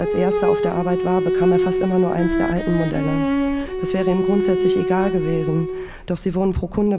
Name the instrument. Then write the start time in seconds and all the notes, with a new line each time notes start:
viola
0.00 G#4
0.71 F#4
2.17 E4
2.57 D#4
2.92 C#4
3.67 F#4